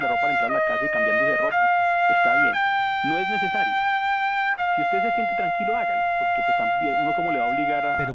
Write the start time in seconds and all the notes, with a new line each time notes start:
0.00 F5
0.49 D#5
1.51 F5
2.53 G5
4.58 F5